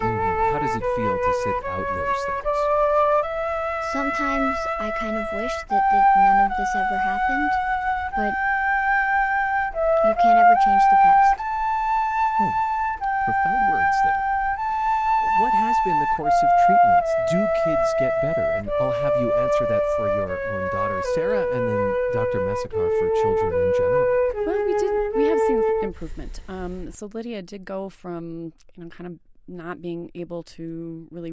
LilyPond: \new Staff \with { instrumentName = "flute" } { \time 4/4 \tempo 4 = 74 a'4 b'4 cis''4 d''4 | e''2. g''4 | fis''2 g''2 | e''8 f''8 g''4 a''2 |
g''2 a''2 | f''4 e''2 d''4~ | d''4 cis''4 b'2 | a'4 b'4 gis'4 a'4 | }